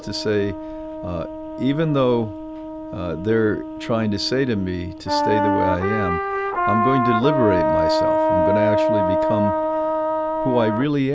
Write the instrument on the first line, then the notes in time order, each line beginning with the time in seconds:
trombone
0.00 D#4
5.06 D4
5.81 G4
6.55 F4
7.22 D#4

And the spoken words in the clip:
to say, uh, even though uh, they're trying to say to me to stay the way I am, I'm going to liberate myself. I'm going to actually become who I really